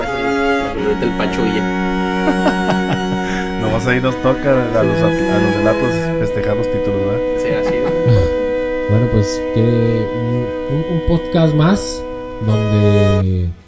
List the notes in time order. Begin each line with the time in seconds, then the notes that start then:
0.00 C#4 G#4 F5
0.77 F#3 A#4 F#5
4.06 B3 D#4 B4
4.77 E3 E4 G#5
5.19 F#3
5.52 G#3
5.88 E3
6.25 B3 D#4 F#5
12.48 G#4 D#5